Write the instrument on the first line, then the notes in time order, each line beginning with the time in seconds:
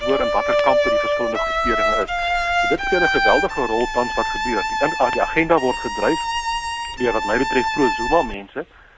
violin
0.00 D5
1.34 E5
2.07 F5
2.78 G5
3.49 A5
5.57 A#5
6.97 A5